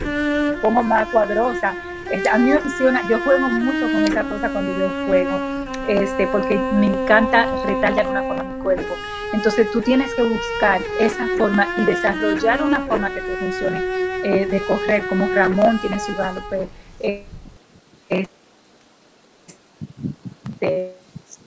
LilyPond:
\new Staff \with { instrumentName = "cello" } { \time 4/4 \tempo 4 = 116 d'4 f'2. | g'4 f'2 dis'4 | cis'2. c'4~ | c'1~ |
c'4 gis'2 ais'4~ | ais'4 gis'8 fis'8 f'4. dis'8 | cis'4 fis'2. | gis'4 fis'4 gis'2 | }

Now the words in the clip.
pongo más cuadrosa. a mí me funciona, yo juego mucho con esa cosa cuando yo juego, este, porque me encanta retar de alguna forma mi cuerpo. Entonces tú tienes que buscar esa forma y desarrollar una forma que te funcione eh, de correr, como Ramón tiene su galope este,